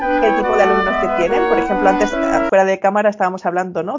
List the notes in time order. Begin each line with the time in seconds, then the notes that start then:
0.00 B3 D4 B4 G5
0.22 E4 C#5
0.40 F#4 D5 F#5
0.60 A3
0.85 G#3 B3 E5
1.08 B4
1.25 A#3 F#4 C#5 F#5
1.47 E4
1.66 B3 D4 B4
2.08 C#4 E4 E5
2.32 A#4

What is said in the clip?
el tipo de alumnos que tienen. Por ejemplo, antes eh, fuera de cámara estábamos hablando ¿no?